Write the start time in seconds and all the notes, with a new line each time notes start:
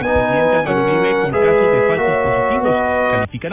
0.00 B3 D#4 B4 G#5
0.64 F#3 C#4 A#4 F#5
1.31 G#3 G#4 B4 E5
1.97 A#3 F#4 C#5
2.60 B3 B4 D#5